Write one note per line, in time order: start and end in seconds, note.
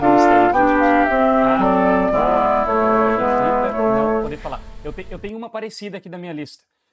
0.00 0.51 D4
0.00 0.54 F4
0.00 0.53 A4
0.00 0.52 F5
0.51 1.04 B3
0.51 1.08 D4
0.51 1.59 G4
0.51 0.79 G5
0.79 1.05 F5
1.05 2.13 C4
1.05 1.57 C4
1.05 1.58 E5
1.57 2.11 F#3
1.57 2.11 A4
1.57 2.65 D5
2.11 2.65 G#3
2.11 2.66 B3
2.11 4.24 E4
2.65 3.19 A3
2.65 3.17 A3
2.65 3.17 C#5
3.17 3.72 G#3
3.17 3.68 B3
3.17 3.70 B4
3.68 4.22 A3
3.68 4.25 C#5
3.76 4.29 A3